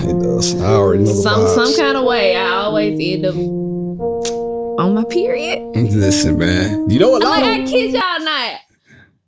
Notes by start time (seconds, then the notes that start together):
0.01 F3
0.66 G3
1.32 A3
2.02 A#3
2.67 D#3
3.33 F3
3.98 A#3
6.00 D4
6.66 D#4
7.35 C4